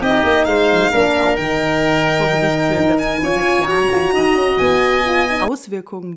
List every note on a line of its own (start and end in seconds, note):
0.00 0.23 C4
0.00 0.92 D#4
0.00 0.46 G4
0.00 0.44 D#5
0.23 0.46 A#3
0.44 0.91 G#3
0.44 0.91 C5
0.44 1.36 F5
0.91 1.38 A#3
0.91 1.37 D4
0.91 3.20 A#4
1.36 2.75 D#3
1.36 3.20 D#4
1.36 2.96 G5
2.76 3.21 D#4
2.98 3.67 G#5
3.21 3.66 C#4
3.21 3.67 F4
3.21 4.14 C#5
3.66 3.89 F#4
3.66 5.05 F#4
3.66 4.57 A#5
3.92 4.12 F4
4.12 4.35 D#4
4.12 5.48 D#5
4.35 4.58 C#4
4.57 5.48 B3
4.57 5.48 G#5
5.05 5.28 F4
5.30 5.48 D#4